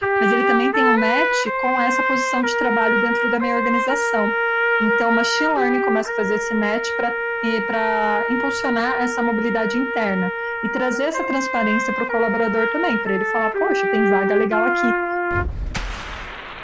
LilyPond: \new Staff \with { instrumentName = "trumpet" } { \time 4/4 \tempo 4 = 124 g'4. a'8 b'4 c''4~ | c''4 ais'2 c''4 | ais'2.~ ais'8 g'8~ | g'8 ais'2.~ ais'8~ |
ais'1~ | ais'2. c''4~ | c''4 ais'2 a'4 | g'2 f'2 | }